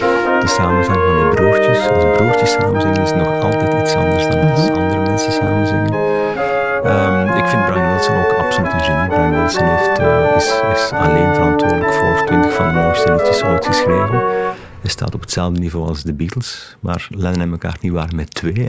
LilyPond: <<
  \new Staff \with { instrumentName = "trumpet" } { \time 4/4 \tempo 4 = 132 ais'4. c''8 cis''4 dis''4 | f''2 g''2~ | g''1~ | g''4 gis''4 f''4 fis''4 |
gis''4 a''2 gis''4 | fis''8 g''8 a''4 g''2 | fis''4. g''8 a''4 fis''4~ | fis''4 e''4 d''8 cis''4. | }
  \new Staff \with { instrumentName = "horn" } { \time 4/4 f'4 ais'8 a'8 ais'2 | c''4 ais'2.~ | ais'1~ | ais'4 c''4 cis''2~ |
cis''1 | a'4 d''2 cis''4 | a'1 | d''4. cis''8 b'4 ais'4 | }
  \new Staff \with { instrumentName = "trombone" } { \time 4/4 cis'8 dis'8 f'2 dis'4~ | dis'4 d'4 dis'2~ | dis'1~ | dis'2 gis'4 cis'4 |
f'4 fis'2 e'4 | d'8 e'8 fis'4 e'8 d'8 e'4 | d'2 e'4 d'8 e'8 | fis'4 b8 cis'8 d'8 e'8 fis'4 | }
  \new Staff \with { instrumentName = "tuba" } { \time 4/4 ais8 c'8 cis'8 c'8 ais8 gis8 g4 | gis4 ais4 dis2~ | dis2 dis'2 | dis4 gis4 cis'4 ais4 |
f4 fis8 gis8 a8 b8 cis'4 | d'4 fis8 g8 a2 | d4 d'4 cis'4 d'8 cis'8 | b8 a8 gis8 ais8 b4 fis4 | }
>>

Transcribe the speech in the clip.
de samenzang van die broertjes. Als broertjes samen zingen is het nog altijd iets anders dan als mm -hmm. andere mensen samen zingen. Um, ik vind Brian Wilson ook absoluut een genie. Brian Wilson heeft, uh, is, is alleen verantwoordelijk voor twintig van de mooiste liedjes ooit geschreven. Hij staat op hetzelfde niveau als de Beatles, maar Lennon en McCartney waren met twee